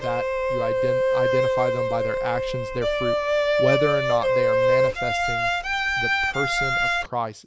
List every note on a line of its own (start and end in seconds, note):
0.00 2.81 C5
2.81 4.21 D5
4.21 4.92 C5
4.95 5.63 F5
5.63 6.33 G5
6.33 7.04 F5